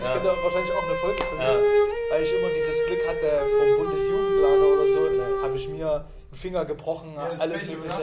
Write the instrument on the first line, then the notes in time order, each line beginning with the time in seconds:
viola
0.00 C5
1.43 G#4
1.91 A#4
3.37 G#4
3.84 G4